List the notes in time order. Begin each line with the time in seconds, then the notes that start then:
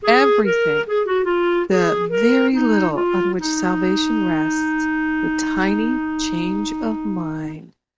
0.02 G#4
0.44 A#4
0.86 G#4
1.06 F#4
1.24 F4
1.69 G#4
2.09 A#4
2.52 D#4
2.93 F4
3.38 D#4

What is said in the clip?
everything, the very little on which salvation rests, the tiny change of mind